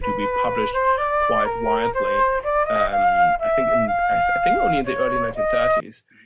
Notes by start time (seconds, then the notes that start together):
0.01 B4
0.73 C5
0.97 D5
1.44 A#4
1.94 C5
2.43 D5
2.65 D#5
2.90 F5
3.39 E5
3.87 F5
4.84 C#5
5.35 D#5